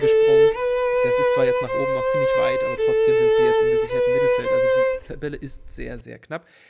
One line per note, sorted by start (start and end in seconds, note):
0.00 0.55 A4
0.55 1.66 B4
1.66 2.77 C5
2.77 3.88 A4
3.88 4.42 B4
4.42 4.98 C5